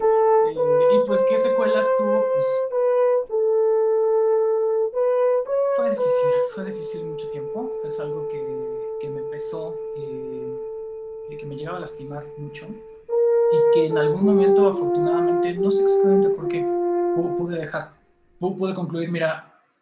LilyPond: \new Staff \with { instrumentName = "horn" } { \time 4/4 \tempo 4 = 110 a'4 b'4 c''2~ | c''4 b'4 a'2~ | a'4 b'4 cis''4 b'4 | a'1~ |
a'1~ | a'1 | ais'4. a'8 g'4 f'4~ | f'8 g'4. f'2 | }